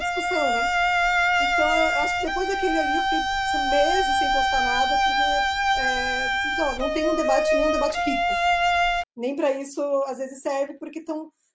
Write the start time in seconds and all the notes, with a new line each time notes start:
0.00 F5
2.26 G5
6.79 D#5
7.93 F5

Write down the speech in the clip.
discussão, né? Então, acho que depois daquele ali, eu fiquei meses sem postar nada, porque é, ó, não tem um debate, nenhum debate rico. Nem para isso, às vezes, serve, porque estão